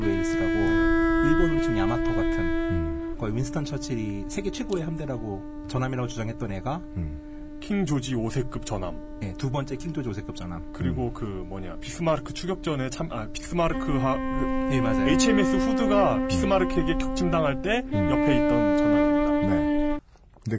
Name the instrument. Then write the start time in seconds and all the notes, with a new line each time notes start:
viola
0.01 E4
3.13 D4
13.71 C4
17.90 D4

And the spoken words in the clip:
웨일스라고 네. 일본으로 치면 야마토 같은 음. 거의 윈스턴 처칠이 세계 최고의 함대라고 전함이라고 주장했던 애가 음. 킹 조지 5세급 전함 예, 두 번째 킹 조지 5세급 전함. 그리고 그 뭐냐 비스마르크 추격전에 참아 비스마르크하 그 예, 맞아요. HMS 후드가 비스마르크에게 격침당할 때 음. 옆에 있던 전함입니다. 네. 근데